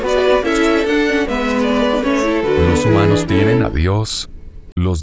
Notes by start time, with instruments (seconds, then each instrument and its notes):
0.00 cello B3, viola F#4, violin B4
0.06 violin D5
0.43 cello C#4, viola E4, violin A4 E5
0.84 cello D4, viola D4, violin F#5
1.08 viola C#4
1.27 cello G#3, viola B3, violin B4 E5
1.63 violin D5
2.02 cello A3, viola C#4, violin C#5
2.22 viola E4, violin A4
2.42 cello D3, viola F#4, violin B4
2.65 viola B3
2.85 cello E3, viola E4, violin G#4
3.06 viola D4
3.26 cello A2, viola C#4, violin E4 A4